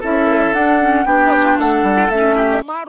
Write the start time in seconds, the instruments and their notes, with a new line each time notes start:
0.00 bassoon C#4, clarinet E4, oboe A4, flute E5
0.53 bassoon D4, clarinet D4, flute F#5
0.81 clarinet C#4
1.05 bassoon B3, clarinet D4, oboe G4, flute G5
1.58 bassoon A3, oboe A4, flute F#5
1.82 bassoon G3
2.09 bassoon A3, clarinet C#4, flute E5
2.36 oboe G4